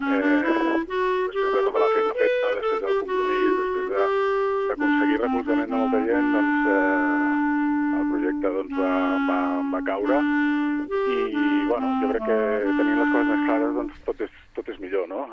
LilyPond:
\new Staff \with { instrumentName = "clarinet" } { \time 4/4 \tempo 4 = 138 cis'8 d'8 e'4 fis'4 g'4 | a'4 b'4 a'8 g'8 fis'4~ | fis'4 g'2 d'4 | c'8 d'8 c'4 d'2~ |
d'1 | cis'2. d'4~ | d'4 g'4 d'4 c'4 | a4 d'2. | }